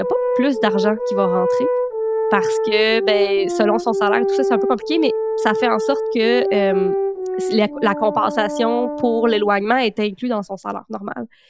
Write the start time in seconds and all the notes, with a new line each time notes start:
0.00 B4
0.52 A4
0.96 B4
1.90 A4
2.87 G4
3.35 F4
3.83 G4
4.79 A4
6.20 G4
7.14 F#4
7.64 D4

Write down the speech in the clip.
a pas plus d'argent qui va rentrer parce que, ben, selon son salaire tout ça, c'est un peu compliqué, mais ça fait en sorte que la, compensation pour l'éloignement est inclus dans son salaire normal.